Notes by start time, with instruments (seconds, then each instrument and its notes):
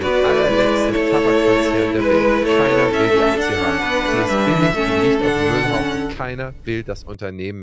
0.00 cello B3, viola F#4, violin B4 D5
0.24 cello A3
0.47 cello G#3, viola E4
0.91 cello A3, violin A4 C#5
1.97 cello G#3, violin B4
2.42 cello A3, violin A4 C#5
2.67 cello B3
2.91 cello C#4, violin E5
3.09 cello A3, viola C#4
3.35 cello D4, viola D4, violin F#5
3.58 cello C#4
3.79 cello B3, violin B4
4.06 cello A3
4.27 cello G3, violin E5
4.50 cello E3
4.73 cello A3, viola C#4, violin A4
5.19 cello D3, viola D4, violin F#5
5.68 viola C#4